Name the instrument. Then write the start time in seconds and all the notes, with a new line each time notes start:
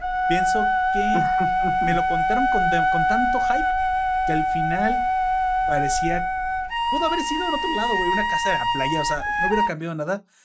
flute
0.00 F#5
6.69 A#5
9.19 G#5
9.50 A#5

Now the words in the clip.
Pienso que me lo contaron con, con tanto hype que al final parecía. Pudo haber sido en otro lado, güey, una casa de la playa, o sea, no hubiera cambiado nada.